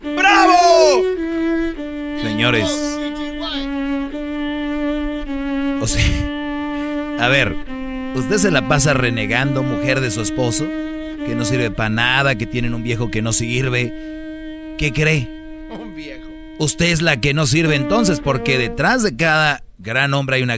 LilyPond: \new Staff \with { instrumentName = "viola" } { \time 4/4 \tempo 4 = 102 d'8 e'8 fis'4 e'4 d'4~ | d'2 cis'4 d'4~ | d'4 cis'4 d'2~ | d'4 c'2. |
d'4 dis'2 d'4 | dis'1~ | dis'1~ | dis'2 d'4 ais4 | }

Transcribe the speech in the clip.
¡Bravo! Señores, O sea, a ver, ¿usted se la pasa renegando mujer de su esposo? Que no sirve para nada, que tienen un viejo que no sirve. ¿Qué cree? Un viejo. Usted es la que no sirve entonces, porque detrás de cada gran hombre hay una